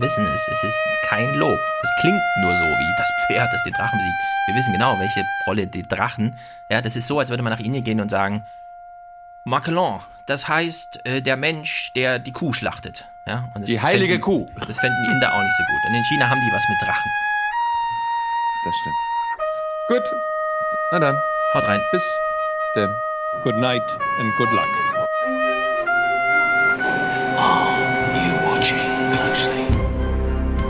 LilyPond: \new Staff \with { instrumentName = "trumpet" } { \time 4/4 \tempo 4 = 65 dis''2 f''2 | g''2 f''2~ | f''1~ | f''1 |
fis''4 gis''2 ais''4~ | ais''4 dis''2.~ | dis''2 cis''4 dis''4 | f''4 fis''2. | }